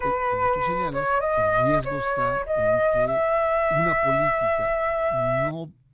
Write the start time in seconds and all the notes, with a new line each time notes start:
0.00 B4
0.93 C#5
1.20 D#5
1.84 C#5
2.46 D#5
3.06 E5